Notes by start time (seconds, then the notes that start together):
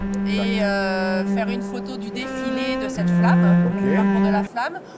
0.00 G3
2.21 C4
2.96 F3
3.70 G3